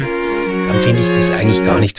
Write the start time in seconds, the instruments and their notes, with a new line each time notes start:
0.00 cello A#3, viola C#4, violin F4 A#4
0.28 cello G#3
0.46 cello F#3, violin F#4
0.68 viola D#4, violin C5
0.92 cello F3, viola F4, violin G#4 C#5
1.40 cello F#3, violin C#4 A#4, viola F#4
1.66 viola F4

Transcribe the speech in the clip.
Mhm. Dann finde ich das eigentlich gar nicht